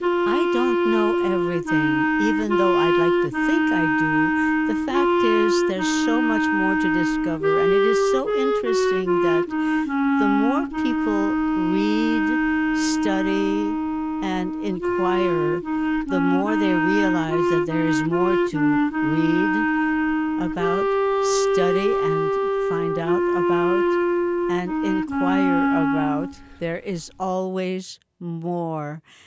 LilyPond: \new Staff \with { instrumentName = "clarinet" } { \time 4/4 \tempo 4 = 73 f'2 dis'4 f'4 | dis'2 f'4 dis'4~ | dis'4 g'4 gis'8 fis'8 f'8 dis'8 | cis'4 dis'2.~ |
dis'2 f'4 dis'8 cis'8 | dis'4 f'8 dis'8 f'8 d'8 dis'4~ | dis'4 g'2. | f'2 dis'8 cis'4. | }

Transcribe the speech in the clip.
I don't know everything, even though I'd like to think I do. The fact is, there's so much more to discover, and it is so interesting that the more people read, study, and inquire, the more they realize that there is more to read about, study and find out about and inquire about. There is always more.